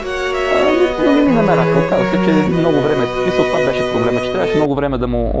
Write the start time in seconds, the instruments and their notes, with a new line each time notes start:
0.00 cello A#3, viola F#4, violin C#5 F#5
0.33 violin E5
0.65 cello B3, violin D#5
0.96 viola G#4, violin B4
1.11 viola A4
1.26 cello E3, viola G#4, violin C#5
1.88 cello F#3, viola F#4, violin A#4
2.49 cello B2, violin B4 D#5
4.39 violin A4